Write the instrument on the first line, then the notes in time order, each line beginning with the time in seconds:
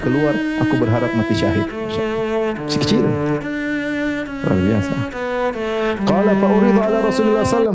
cello
0.00 D#4
0.83 E4
1.70 A3
2.57 D3
3.41 D4
4.26 C#4
5.12 B3
5.54 A3
5.98 G3
6.84 C4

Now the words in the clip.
keluar, aku berharap mati syahid. Masya-Allah. Masih kecil. Luar biasa. Qala fa uridu ala Rasulillah sallam